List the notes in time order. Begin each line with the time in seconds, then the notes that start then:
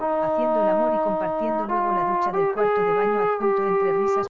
0.00 D#4
1.68 F4
2.33 G4
2.56 G#4
3.40 G4